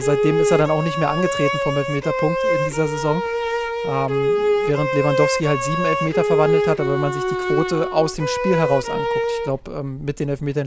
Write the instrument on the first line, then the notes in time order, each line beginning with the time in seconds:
violin
0.00 G#4
0.64 C#5
2.02 C5
2.71 A#4
4.07 G#4
4.73 C5
5.42 C#5
6.12 G#4
6.78 F#4
8.19 B4
8.83 A#4